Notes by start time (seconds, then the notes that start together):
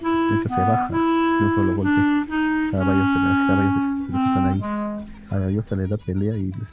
0.00 E4
0.46 B3
0.89 E4
1.79 D4
2.27 D#4
2.76 C#4
4.09 C4
4.57 G#3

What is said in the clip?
De hecho se baja de un solo golpe a varios de, la- a de, los que están ahí. A la diosa le da pelea y